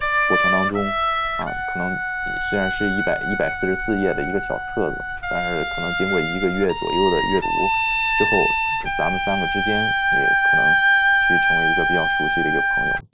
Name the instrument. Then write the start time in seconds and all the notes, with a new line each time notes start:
oboe
0.00 D5
0.74 E5
1.45 F#5
5.22 F5
6.68 A#5
7.41 A5
8.85 G5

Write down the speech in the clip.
过程当中啊，可能虽然是一百一百四十四页的一个小册子，但是可能经过一个月左右的阅读。之后，咱们三个之间也可能去成为一个比较熟悉的一个朋友。